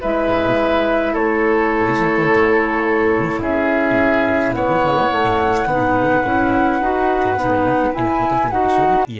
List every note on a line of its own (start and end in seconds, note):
0.00 1.14 G#3
0.00 5.68 E4
0.00 1.12 B4
0.00 1.14 E5
1.12 3.40 A3
1.12 3.39 A4
1.12 3.40 C#5
3.40 4.53 C#4
3.40 4.55 G#4
3.40 4.53 E5
4.53 5.11 B3
4.53 5.68 C#5
4.53 7.92 F#5
5.11 5.65 A3
5.65 6.22 B3
5.65 6.24 D#4
5.65 9.05 B4
6.24 6.80 C#4
6.24 6.81 E4
6.80 7.36 D#4
6.80 7.37 F#4
7.36 7.92 B3
7.36 7.93 D#4
7.93 8.50 E4
7.93 8.50 G#5
8.50 9.05 D#4
8.50 9.05 F#4
8.50 9.05 F#5